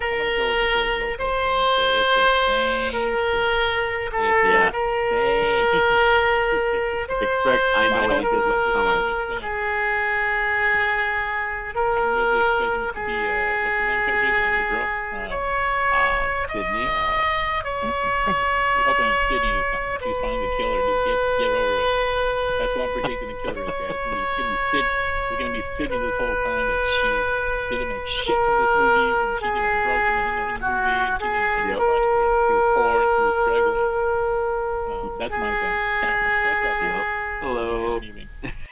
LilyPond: \new Staff \with { instrumentName = "oboe" } { \time 4/4 \tempo 4 = 51 ais'4 c''4. ais'4 a'8 | ais'2 c''4 ais'4 | gis'2 ais'4 gis'4~ | gis'4 cis''4 dis''4 cis''4~ |
cis''4 b'2. | cis''2 b'2 | ais'4 gis'4 fis'8 gis'8 ais'4~ | ais'2 gis'2 | }